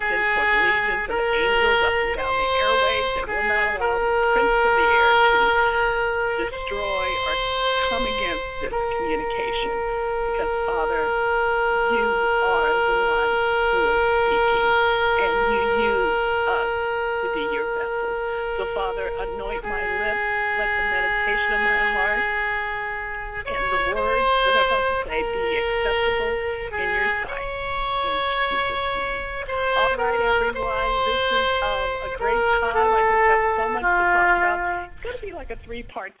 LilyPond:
\new Staff \with { instrumentName = "oboe" } { \time 4/4 \tempo 4 = 55 gis'4 ais'4 c''4 gis'8 ais'8~ | ais'2 c''2 | ais'1~ | ais'1~ |
ais'2 gis'2~ | gis'4. cis''8 c''4 ais'4~ | ais'8 gis'8 cis''2 c''8 ais'8 | c''4. ais'8 a'4 f'4 | }